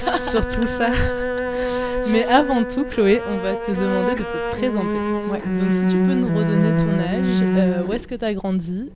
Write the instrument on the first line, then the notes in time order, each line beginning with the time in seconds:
cello
0.00 B3
2.93 A#3
3.75 B3
4.19 A#3
4.56 G#3
5.44 F#3
6.25 E3
7.08 F#3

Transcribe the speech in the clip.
sur tout ça. Mais avant tout, Chloé, on va te demander de te présenter. Ouais. Donc si tu peux nous redonner ton âge, euh, où est-ce que tu as grandi,